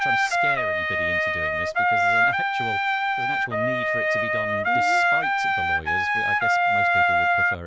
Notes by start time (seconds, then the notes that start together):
0.00 G5
0.30 F5
0.56 D#5
1.74 F5
2.32 G5
3.50 D#5
4.64 F5
5.22 G5
5.85 G#5
6.40 F5